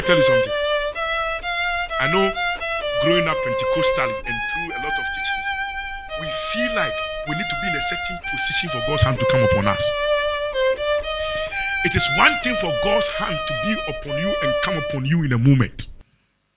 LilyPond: \new Staff \with { instrumentName = "violin" } { \time 4/4 \tempo 4 = 128 c''4 d''4 e''4 f''4 | e''4 f''8 e''8 d''4 c''4~ | c''4 gis''4 g''2~ | g''4 dis''2~ dis''8 f''8~ |
f''4. g''4 dis''4 c''8~ | c''8 d''2 c''8 d''8 dis''8~ | dis''8 g''4 f''4 dis''8 d''4 | dis''2 d''2 | }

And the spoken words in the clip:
tell you something? I know growing up Pentecostally and through a lot of teachings, we feel like we need to be in a certain position for God's hand to come upon us. It is one thing for God's hand to be upon you and come upon you in a moment.